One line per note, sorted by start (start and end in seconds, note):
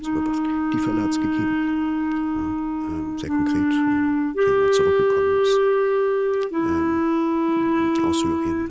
0.00 3.25 D#4
3.25 4.34 D4
4.34 6.50 G4
6.50 8.68 E4